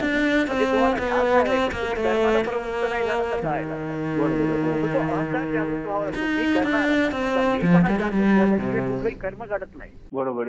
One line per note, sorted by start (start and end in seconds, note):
0.00 0.47 D4
0.47 0.96 C4
0.98 1.46 B3
1.46 1.71 C4
1.71 1.96 A#3
1.96 2.44 A3
2.44 3.42 A#3
3.42 6.13 D#3
6.14 6.63 D#4
6.63 7.11 D4
7.11 7.61 C4
7.61 7.86 F3
7.87 7.99 G3
7.99 8.11 G#3
8.11 8.58 G3
8.58 9.07 C3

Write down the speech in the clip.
हा. म्हणजे तुम्हाला ध्यास आहे पण तुम्ही कर्माला प्रवृत्त नाही झाला तर काय लागणार? बरोबर हो. तो तो अहंकार जागृत व्हावा लागतो. मी करणार आता. असा मीपणा जागृत झाल्याशिवाय कुठलंही कर्म घडत नाही. बरोबर